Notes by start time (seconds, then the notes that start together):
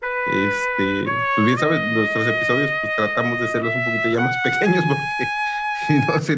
0.02 B4
1.05 C#5
1.56 D#5
3.62 E5
4.17 F#5
4.64 G#5